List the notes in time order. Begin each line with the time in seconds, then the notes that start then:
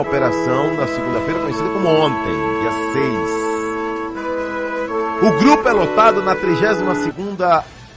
0.00 E3 E4 G#4 E5
0.77 G#3 B4
1.50 A3 A4 C#5
4.14 G#3 B4
4.87 A3 A4 C#5
5.62 D3 F#4 B4
6.38 E3 E4 G#4
6.75 D4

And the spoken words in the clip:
operação na segunda-feira conhecida como ontem, dia 6. O grupo é lotado na 32ª